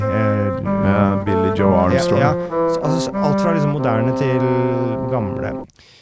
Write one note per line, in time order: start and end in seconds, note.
0.00 0.61 C4
0.64 1.25 G3
1.25 1.56 A3
1.57 1.86 G3
1.86 2.49 F3
2.49 2.80 E3
2.80 3.11 C3
3.12 3.74 G3
3.76 5.63 C3